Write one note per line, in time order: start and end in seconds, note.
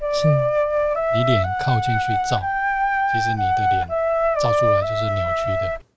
0.00 0.95 D5
0.95 1.43 E5
1.43 2.40 F#5
2.41 3.36 G5
3.36 3.84 F#5
3.89 4.35 E5
4.35 4.81 D5
4.81 5.78 E5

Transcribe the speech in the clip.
是，你脸靠进去照，其实你的脸照出来就是扭曲的。